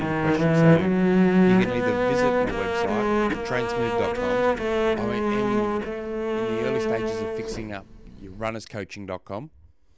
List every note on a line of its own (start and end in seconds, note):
0.00 0.39 D#3
0.39 0.80 E3
0.80 1.63 F#3
1.64 2.47 B3
2.50 2.88 A#3
2.88 3.30 G#3
3.33 4.16 A#3
4.16 4.57 B3
4.58 4.97 A3
4.97 5.81 G#3
5.84 7.51 A3